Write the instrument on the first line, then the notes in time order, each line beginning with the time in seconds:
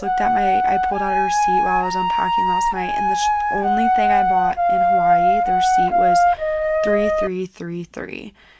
flute
0.00 F#5
0.91 G#5
1.82 A#5
2.74 G#5
3.62 F#5
4.55 F5
5.44 F#5
5.90 F5
6.37 D#5